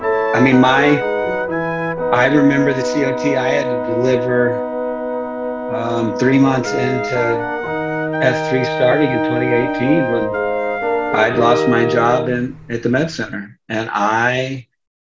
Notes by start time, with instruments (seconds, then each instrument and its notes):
0.00 tuba A3, trombone E4, horn C#5, trumpet A5
0.49 tuba B3, trombone D#4, horn B4, trumpet F#5
0.75 tuba A3, trombone C#4
0.98 tuba G#3, trombone D#4
1.25 tuba F#3
1.47 tuba E3, trombone E4, trumpet G#5
1.96 tuba B3, trombone D#4, trumpet F#5
6.41 tuba A#3
6.63 tuba G#3, trumpet F5
7.13 tuba A#3, trombone D4, horn A#4
7.38 trumpet F#5
7.63 tuba D#3, trombone D#4
8.11 trumpet G5
9.09 tuba D#4
9.59 tuba D4
9.83 tuba C4, horn C5
10.09 tuba A#3
10.31 tuba G#3, trumpet F5
10.80 tuba A#3, trombone D4, horn A#4
11.08 horn G#4
11.29 tuba D#3, trombone A#3, horn G4, trumpet D#5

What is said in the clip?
i mean my I remember the COT I had to deliver um, three months into F3 starting in 2018 when I'd lost my job in at the med center and I